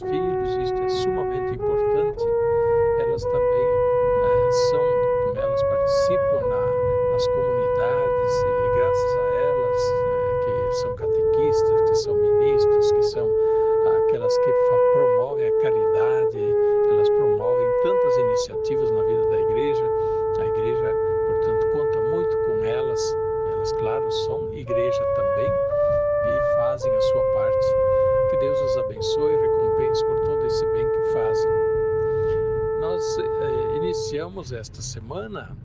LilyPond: \new Staff \with { instrumentName = "horn" } { \time 4/4 \tempo 4 = 56 fis'4. gis'8 ais'4 b'4~ | b'4 cis''4 b'2~ | b'2~ b'16 a'4 gis'8.~ | gis'16 a'4 b'4 a'4 gis'8.~ |
gis'16 b'4 a'2~ a'8.~ | a'2. cis''4 | d''4 c''2 a'4~ | a'1 | }